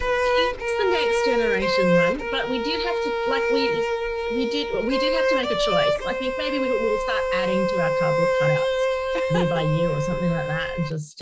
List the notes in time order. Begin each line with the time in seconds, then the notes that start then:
0.00 B4
0.59 A#4
1.60 C5
2.18 A#4
4.89 C5
5.43 D5
6.00 C5